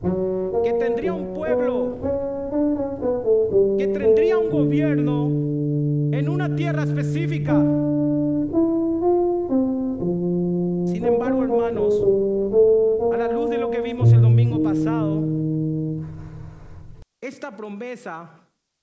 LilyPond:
\new Staff \with { instrumentName = "tuba" } { \time 4/4 \tempo 4 = 120 fis4 ais4 fis4 b4 | cis'4 d'8 cis'8 b8 a8 g4 | a4 d2.~ | d2. d'4~ |
d'4 e'4 f'4 c'4 | f2 ais8 c'8 ais8 gis8 | g4 a4 ais2 | ais,4 dis2. | }